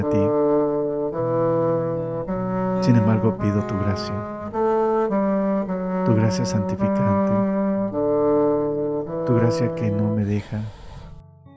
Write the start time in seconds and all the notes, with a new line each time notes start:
0.00 D3
1.11 E3
2.26 F#3
3.37 G#3
4.52 A3
5.08 G3
5.67 F#3
6.77 G3
7.91 D3
9.05 E3